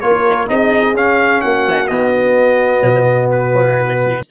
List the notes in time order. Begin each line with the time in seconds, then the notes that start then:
0.00 A#3 F4 A#4 C#5
0.47 C4 D#4 G#4 D#5
0.94 C#4 F5
1.41 A#3 F#4 F#5
1.87 B3 D#5
2.82 B2
3.31 B4